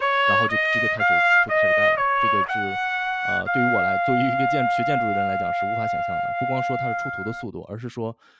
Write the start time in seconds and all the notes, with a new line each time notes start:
0.00 C#5
0.49 D#5
0.99 F5
1.48 D#5
1.96 C#5
2.47 F#5
3.45 F5